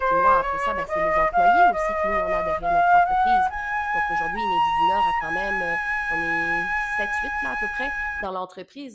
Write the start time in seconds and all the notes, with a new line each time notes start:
0.00 C5
0.42 C#5
0.88 D#5
1.32 F5
1.72 D#5
2.62 F5
3.05 F#5
3.50 G#5
4.35 A#5
5.20 G#5